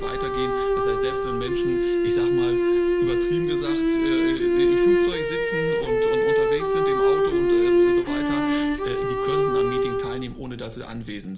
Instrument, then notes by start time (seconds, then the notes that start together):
viola
0.00 G4
1.47 F4
3.65 E4
4.38 F4
5.12 A#4
5.86 A4
6.59 G4
7.30 F4
8.06 D4
8.78 G4